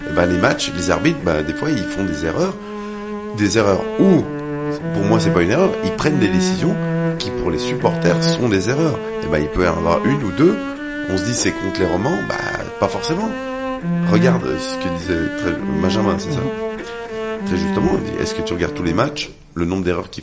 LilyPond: \new Staff \with { instrumentName = "cello" } { \time 4/4 \tempo 4 = 100 d'4 cis'4 d'2 | gis2 a4 d4 | e4 a4 fis4 e4 | b,4 e4 a2 |
gis4 cis'4 d'4 e'4 | f'4 ais4 c'4 f4 | c'4 d'4 g4 a4 | ais8 a8 g4 a4 d4 | }